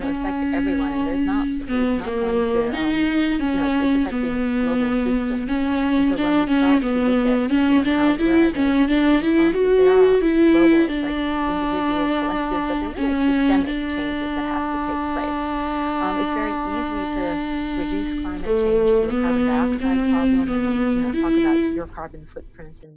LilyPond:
\new Staff \with { instrumentName = "viola" } { \time 4/4 \tempo 4 = 88 cis'2~ cis'8 b8 ais4 | dis'4 cis'4 b2 | cis'4 d'8 cis'8 b4 cis'8 d'8 | e'8 cis'8 d'8 e'8 fis'4 e'4 |
d'2. cis'4 | d'1~ | d'2. a4 | b4 c'4 b4 e'4 | }